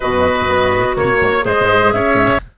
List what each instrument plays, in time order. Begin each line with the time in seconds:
0.00 bassoon B2, clarinet F#4, oboe B4, flute D#5
0.48 bassoon B3
0.95 bassoon A#3, flute C#5, oboe C#5
1.41 bassoon G#3, clarinet G#4, oboe C5, flute D#5
1.92 bassoon C#4, oboe C#5, flute E5